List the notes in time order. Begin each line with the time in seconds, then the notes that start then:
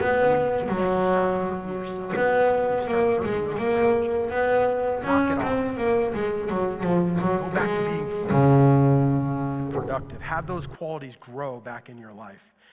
0.00 B3
0.68 F#3
2.16 B3
2.87 A#3
3.23 G#3
3.58 A#3
4.30 B3
5.03 C#4
5.42 C4
5.77 A#3
6.13 G#3
6.49 F#3
6.83 F3
7.20 F#3
7.57 G#3
8.31 C#3